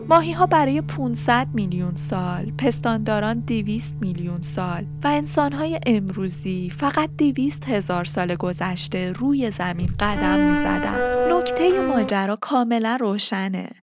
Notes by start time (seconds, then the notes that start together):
0.00 D3
10.14 D4
10.92 B3
11.71 C4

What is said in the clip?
ماهی ها برای 500 میلیون سال، پستانداران 200 میلیون سال و انسانهای امروزی فقط 200 هزار سال گذشته روی زمین قدم می زدن. نکته ماجرا کاملا روشنه.